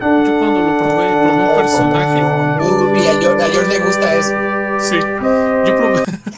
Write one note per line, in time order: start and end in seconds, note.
0.00 3.48 D4
0.00 1.74 D4
0.00 2.60 A4
0.00 2.58 F#5
1.74 2.59 D3
2.58 5.19 G3
2.58 5.20 B4
2.58 5.19 D5
3.49 6.05 G4
5.19 6.05 C4
5.19 6.05 C5
5.19 6.05 D#5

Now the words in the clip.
yo cuando lo probé, no probé un personaje. Uy, a George, a George le gusta eso. Sí. Yo probé,